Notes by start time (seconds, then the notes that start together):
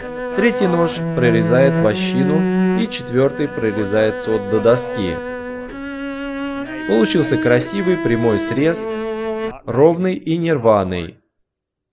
0.00 B3
0.95 E3
1.90 F#3
2.83 B3
5.71 C#4
6.66 D#4
7.64 E4
8.58 A3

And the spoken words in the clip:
Третий нож прорезает вощину, и четвертый прорезает сот до доски. Получился красивый прямой срез, ровный и нерваный.